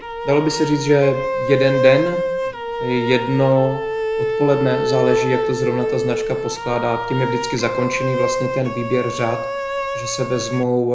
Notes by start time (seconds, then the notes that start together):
0.00 A#4
1.00 C5
2.52 A#4
3.55 A4
6.55 A#4
7.59 C5
8.64 C#5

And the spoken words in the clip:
dalo by se říct, že jeden den, jedno odpoledne, záleží, jak to zrovna ta značka poskládá. Tím je vždycky zakončený vlastně ten výběr řád, že se vezmou